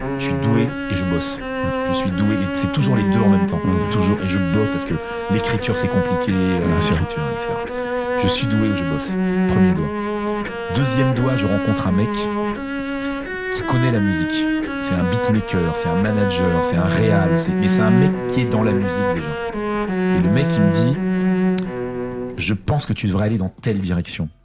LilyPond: \new Staff \with { instrumentName = "cello" } { \time 4/4 \tempo 4 = 86 cis4 cis'4 c'4 cis'4 | g4 gis4 cis'4 ais4 | b4 ais8 gis8 ais4 b4 | cis'4 fis4 gis4 ais8 c'8 |
cis'4 gis4 cis'4 fis'8 e'8 | dis'4 cis'8 b8 ais4 b4 | e4 fis4 b,4 b8 ais8 | gis8 fis8 e4 fis4 b,4 | }